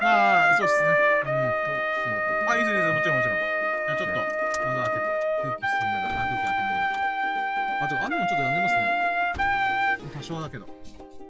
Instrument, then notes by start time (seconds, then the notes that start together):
trumpet
0.00 F5
0.61 D5
1.25 D#5
5.61 G5
8.10 F5
9.37 G5